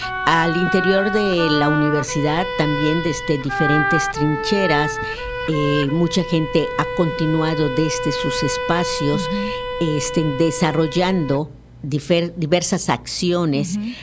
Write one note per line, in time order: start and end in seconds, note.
0.00 1.35 F#4
1.35 2.04 D4
2.07 3.45 B4
3.48 4.14 G4
4.14 5.16 A4
5.16 5.51 B4
5.51 5.85 C5
5.87 11.38 B4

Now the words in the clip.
Al interior de la universidad también desde diferentes trincheras eh, mucha gente ha continuado desde sus espacios estén desarrollando diversas acciones